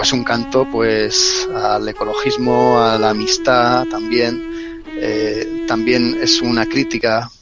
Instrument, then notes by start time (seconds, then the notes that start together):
viola
0.00 C#4
0.96 F#4
1.95 G#4
2.43 A4
2.89 G#4
3.15 F#4
3.36 E4
4.86 D#4
5.32 E4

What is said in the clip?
es un canto, pues, al ecologismo, a la amistad también. Eh, también es una crítica